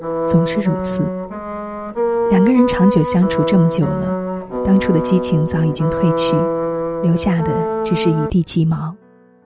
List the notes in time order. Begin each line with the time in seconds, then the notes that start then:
0.00 E3
0.63 F#3
1.29 G#3
1.94 A#3
2.53 B3
3.20 E3
3.80 F#3
4.49 B2
5.77 E3
7.37 A3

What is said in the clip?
总是如此。两个人长久相处这么久了，当初的激情早已经褪去，留下的只是一地鸡毛。